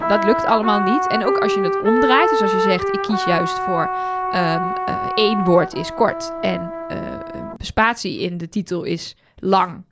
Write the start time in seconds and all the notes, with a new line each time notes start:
0.00 E4
0.63 F#4
1.24 G4
1.84 A4
2.78 G4
3.11 F#4
5.72 E4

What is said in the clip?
Dat lukt allemaal niet. En ook als je het omdraait, dus als je zegt... ik kies juist voor ehm, eh, één woord is kort... en eh, spatie in de titel is lang...